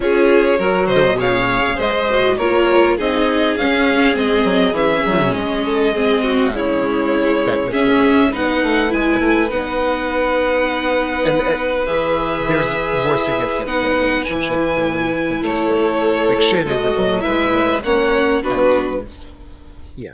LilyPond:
<<
  \new Staff \with { instrumentName = "violin" } { \time 4/4 \tempo 4 = 101 cis''4. dis''8 f''4 dis''4 | cis''4 dis''4 f''4 dis''4 | e''4 dis''2 cis''4~ | cis''4 e''4 fis''4 gis''4 |
fis''1 | e''2. fis''4 | gis''2 cis''2 | dis''4 e''4 fis''4 b'4 | }
  \new Staff \with { instrumentName = "violin" } { \time 4/4 gis'4 ais'8 c''8 cis''4 c''4 | ais'4 gis'2.~ | gis'4. a'8 gis'8 fis'8 e'4~ | e'4 gis'4 b'2~ |
b'1~ | b'1~ | b'2 a'2~ | a'4 b'4 cis''4 fis'4 | }
  \new Staff \with { instrumentName = "viola" } { \time 4/4 f'4 fis'4 gis'4. fis'8 | f'4 dis'4 cis'4 c'4 | cis'2 c'4 gis4~ | gis4 cis'4 dis'4 e'4 |
dis'1 | gis'2. dis'4 | e'1 | fis'4 e'4 cis'4 d'4 | }
  \new Staff \with { instrumentName = "bassoon" } { \time 4/4 cis'4 fis4 cis4 gis4 | ais4 c'4 cis'4 gis8 fis8 | e8 fis8 gis2 cis4~ | cis4 cis'4 b8 a8 gis8 a8 |
b1 | e2 e'4 b4 | e2 a2 | gis8 fis8 gis4 ais4 b4 | }
>>